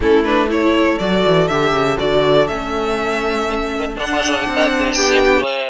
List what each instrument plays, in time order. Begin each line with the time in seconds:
0.00 cello A3, viola C#4, violin E4 A4
0.24 viola D4, violin B4
0.48 viola E4, violin A4 C#5
0.98 cello F#3, viola F#4, violin D5
1.26 cello E3
1.47 cello D3, viola G4, violin E5
1.72 cello C#3
1.98 cello D3, viola F#4, violin D5
2.47 cello A3, viola C#4, violin E5
3.95 viola D4, cello D4, violin F#5
4.47 cello C4
4.93 cello B3, violin G4 G5